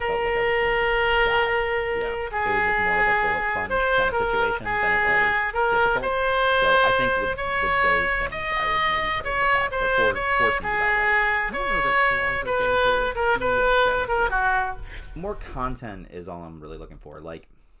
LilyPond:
\new Staff \with { instrumentName = "oboe" } { \time 4/4 \tempo 4 = 130 ais'1~ | ais'4 gis'2. | c''4 ais'4 gis'2 | ais'4 c''2. |
cis''2 dis''2 | cis''4 c''4 cis''4 gis'4~ | gis'4 cis''2 b'4~ | b'8 ais'8 b'4. ais'8 fis'4 | }